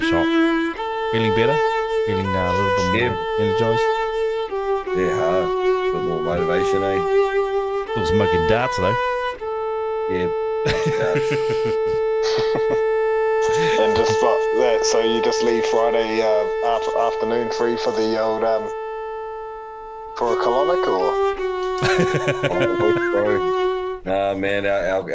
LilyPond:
\new Staff \with { instrumentName = "violin" } { \time 4/4 \tempo 4 = 80 e'4 a'2 b'4 | a'2 g'8 fis'4.~ | fis'8 g'2 a'4 b'8~ | b'8 a'2.~ a'8~ |
a'1~ | a'1~ | a'2. fis'4 | g'8 fis'4. f'4 fis'4 | }